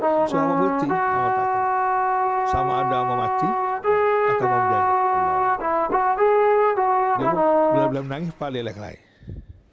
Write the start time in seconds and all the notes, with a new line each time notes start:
0.00 D#4
0.29 C#4
0.88 F#4
3.83 G#4
4.41 F#4
5.60 E4
5.91 F#4
6.17 G#4
6.76 F#4
7.21 E4
7.34 D#4